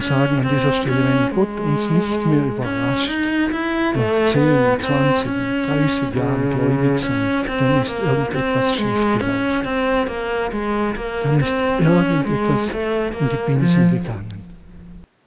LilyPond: \new Staff \with { instrumentName = "cello" } { \time 4/4 \tempo 4 = 137 cis'4 c'4 cis'4 gis4~ | gis2 cis'4 dis'4 | e'4 a4 b4 c'4 | cis'2 cis2 |
cis'4 c'4 ais4 c'4 | gis4 cis'4 c'4 ais4 | gis4 ais4 c'4 cis'4 | gis4 a4 ais4 f4 | }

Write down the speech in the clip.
sagen an dieser Stelle, wenn Gott uns nicht mehr überrascht, nach 10 und 20 und 30 Jahren gläubig sein, dann ist irgendetwas schiefgelaufen. Dann ist irgendetwas in die Binsen gegangen.